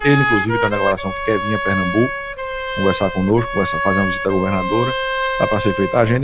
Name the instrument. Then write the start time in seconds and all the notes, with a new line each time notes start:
oboe
0.00 G#4
0.48 A#4
0.70 C5
0.96 C#5
2.37 C5
3.36 C#5
4.28 C5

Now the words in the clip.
Ele, inclusive, tem uma declaração que quer vir a Pernambuco, conversar conosco, conversar, fazer uma visita à governadora está para ser feita a agenda.